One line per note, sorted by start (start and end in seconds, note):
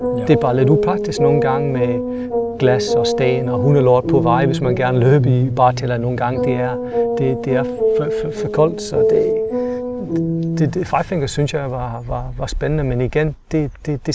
0.00 0.28 B3
0.28 0.57 A#3
0.57 1.15 G#3
1.17 1.73 A#3
1.73 2.30 B3
2.30 2.58 A#3
2.58 2.87 G#3
2.87 3.44 A#3
3.44 4.02 B3
4.04 4.61 E3
4.63 5.18 F#3
5.18 6.33 B2
6.34 6.92 B3
6.92 7.48 A#3
7.48 7.76 B3
7.77 8.34 A3
8.34 8.91 G#3
8.93 9.50 A3
9.50 10.08 B3
10.09 10.66 E3